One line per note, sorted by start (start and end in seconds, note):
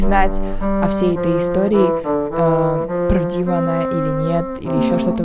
0.00 0.58 G2
0.60 1.14 G3
1.14 1.71 F3
1.71 2.00 E3
2.03 2.29 D3
2.29 2.87 E3
2.87 3.44 F3
3.44 4.59 C4
4.64 5.16 C3